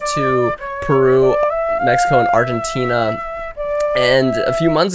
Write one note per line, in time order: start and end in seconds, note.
0.00 0.57 D5
0.59 1.18 C#5
1.20 1.49 D5
1.49 1.79 E5
1.79 2.35 F5
2.35 3.54 E5
3.56 4.15 D5
4.17 4.77 E5